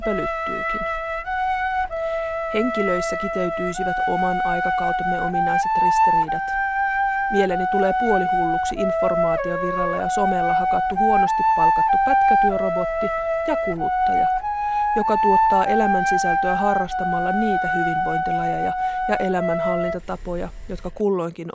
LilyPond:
\new Staff \with { instrumentName = "flute" } { \time 4/4 \tempo 4 = 96 e''2 fis''4 e''4~ | e''2 fis''2~ | fis''8 g''8 a''4 g''2 | fis''2 e''4 cis''4 |
fis''4. g''8 a''4 g''4 | e''2 fis''4 gis''4 | a''4 g''2 fis''4~ | fis''2. e''4 | }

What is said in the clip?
pölyttyykin. Henkilöissä kiteytyisivät oman aikakautemme ominaiset ristiriidat. Mieleni tulee puolihulluksi informaatiovirralla ja somella hakattu huonosti palkattu pätkätyörobotti ja kuluttaja, joka tuottaa elämän sisältöä harrastamalla niitä hyvinvointilajeja ja elämänhallintatapoja, jotka kulloinkin